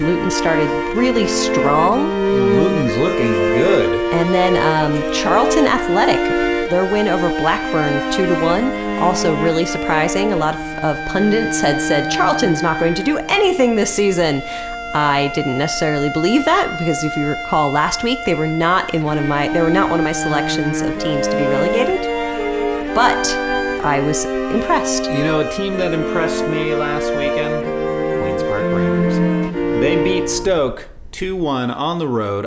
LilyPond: <<
  \new Staff \with { instrumentName = "violin" } { \time 4/4 \tempo 4 = 63 ais'4 c''4 dis''2 | d''4 dis''4 f''4 g''4~ | g''4 f''2 g''4~ | g''2 f''2~ |
f''1 | g''2 f''2 | g''4 dis''2. | d''4 c''2 ais'4 | }
  \new Staff \with { instrumentName = "violin" } { \time 4/4 f'2 ais'4 c''4 | ais'4. a'8 ais'2 | c''2 ais'2~ | ais'1~ |
ais'1~ | ais'2 c''4 ais'8 gis'8 | g'2. f'4~ | f'4 g'4 f'8 dis'8 d'4 | }
  \new Staff \with { instrumentName = "viola" } { \time 4/4 d'4 c'4 g'4 f'4~ | f'4 dis'4 f'4 dis'4~ | dis'2 d'4 dis'4~ | dis'2 d'2~ |
d'1 | dis'2. d'4~ | d'4 c'2. | ais2 a4 f4 | }
  \new Staff \with { instrumentName = "cello" } { \time 4/4 ais4 a4 g4 a4 | ais4 c'4 d'4 dis'4 | c'4 gis4 ais4 dis4~ | dis2 ais2~ |
ais1 | dis'4 dis4 gis4 ais4 | b4 c'2 a4 | ais4 dis4 f4 ais,4 | }
>>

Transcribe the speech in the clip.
Luton started really strong. Luton's looking good. And then um, Charlton Athletic, their win over Blackburn, two to one, also really surprising. A lot of, of pundits had said Charlton's not going to do anything this season. I didn't necessarily believe that because if you recall last week, they were not in one of my they were not one of my selections of teams to be relegated. But I was impressed. You know, a team that impressed me last weekend? Queen's Park Rangers. They beat Stoke 2-1 on the road.